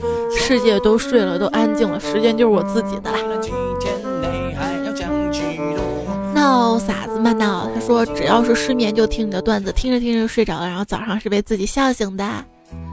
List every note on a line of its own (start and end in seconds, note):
0.00 0.50 A#3
0.52 0.98 B3
0.98 1.49 C#4
1.50 2.01 D4
2.01 2.50 D3
2.50 3.01 G3
3.03 3.48 A3
3.48 3.98 B3
4.02 4.53 C4
4.53 5.04 C#4
5.05 5.55 D4
5.55 6.05 D3
6.05 7.04 G3
7.04 7.54 A3
7.56 8.04 A2
8.04 9.55 D3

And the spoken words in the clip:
世界都睡了，都安静了，时间就是我自己的啦。闹傻子嘛闹，他说只要是失眠就听你的段子，听着听着就睡着了，然后早上是被自己笑醒的。